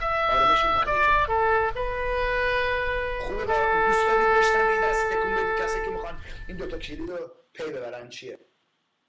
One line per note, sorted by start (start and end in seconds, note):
0.00 0.86 E5
0.86 1.28 D5
1.28 1.71 A4
1.75 3.47 B4
3.47 6.08 A4